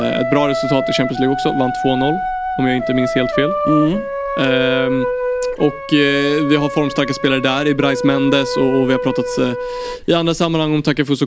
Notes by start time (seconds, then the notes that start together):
0.00 E5
1.12 F#5
2.79 E5
3.32 D5
3.91 C#5
4.43 B4
5.57 C#5
7.78 B4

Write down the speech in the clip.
ett bra resultat i Champions League också, vann 2-0. Om jag inte minns helt fel. Ehm, och eh, vi har formstarka spelare där i Bryce Mendes och, och vi har pratat eh, i andra sammanhang om Takafuso